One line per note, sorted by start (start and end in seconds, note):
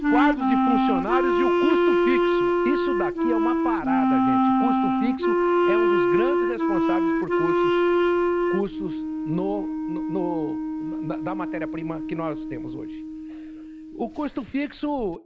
0.00 0.34 D4
0.36 1.05 C4
1.07 3.13 F4
3.13 3.82 E4
3.82 5.19 C4
5.19 6.55 F4
6.55 7.24 E4
7.28 8.63 F4
8.63 14.15 D#4